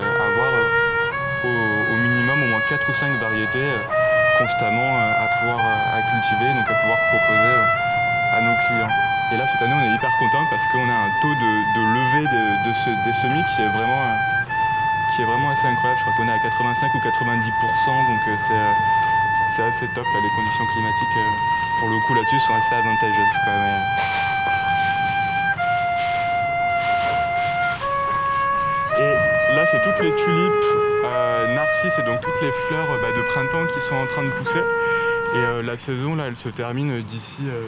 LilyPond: \new Staff \with { instrumentName = "trumpet" } { \time 4/4 \tempo 4 = 54 ais'4 cis''2~ cis''8 dis''8 | f''4 g''4 e''4 f''4 | g''4 a''2 g''4~ | g''4 a''2.~ |
a''2 ais''2 | a''4 g''2 f''4~ | f''4 cis''4 dis''4 gis'4 | dis''4 b'2 ais'4 | }